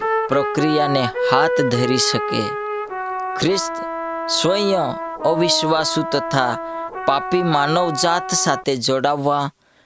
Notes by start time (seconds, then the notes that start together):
0.00 A4
0.30 G#4
0.58 F#4
1.14 B4
1.73 G#4
2.89 F#4
3.47 E4
5.19 D#4
5.77 E4
6.94 F#4